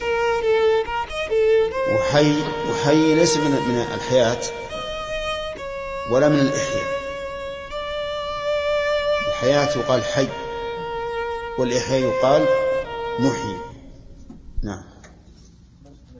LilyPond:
\new Staff \with { instrumentName = "violin" } { \time 4/4 \tempo 4 = 140 ais'4 a'4 ais'8 dis''8 a'4 | c''4 ais'2.~ | ais'2. dis''4~ | dis''4 cis''2.~ |
cis''2 d''2~ | d''1 | ais'1 | c''2 ais'2 | }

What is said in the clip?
وحي وحي ليس من من الحياة ولا من الإحياء. الحياة يقال حي والإحياء يقال محيي نعم.